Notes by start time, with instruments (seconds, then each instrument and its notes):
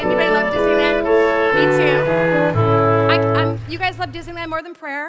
0.00 tuba F#3, horn B3, oboe A4, clarinet D5
0.26 horn A3
0.53 tuba G#3, horn E4, oboe B4
1.03 tuba A3, oboe A4, clarinet C#5
1.52 tuba D3, horn F#4, clarinet B4
2.04 tuba E3, horn E4, oboe G#4
2.32 horn D4
2.53 tuba A2, horn C#4, oboe E4, clarinet A4